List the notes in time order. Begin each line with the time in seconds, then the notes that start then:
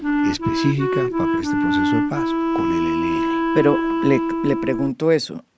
0.00 D4
0.39 E4
0.76 F#4
1.09 E4
1.42 D4
2.12 E4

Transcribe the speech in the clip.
específica para este proceso de paz con el ELN. Pero le, le pregunto eso.